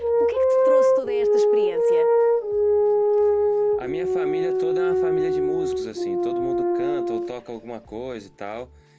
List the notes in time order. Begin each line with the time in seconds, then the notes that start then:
0.00 A#4
0.33 C5
1.03 G#4
1.73 A#4
2.41 G#4
3.82 F#4
5.95 F4